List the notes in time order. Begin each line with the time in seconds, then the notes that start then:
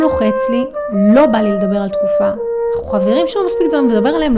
0.00 C5
0.73 D5
0.92 D#5
1.89 D5
2.36 A#4
2.86 C5
3.31 A#4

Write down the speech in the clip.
לוחץ לי, לא בא לי לדבר על תקופה. חברים שלא מספיק דברים לדבר עליהם,